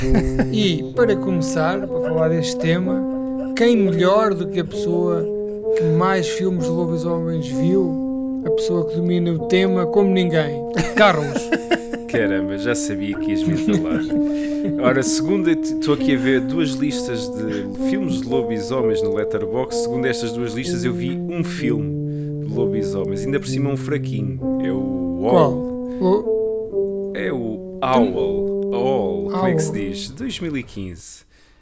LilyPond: \new Staff \with { instrumentName = "tuba" } { \time 4/4 \tempo 4 = 64 c4 c'4 b4 c'4 | g4 gis4 a4 b4 | c'4 a4 ais2~ | ais4 d'4 dis'4 d'4 |
dis'4 c'4 b4 c'8 ais8 | a4 ais4 f4 d4 | g4 c4 c'4 b4 | a8 g8 fis4 g2 | }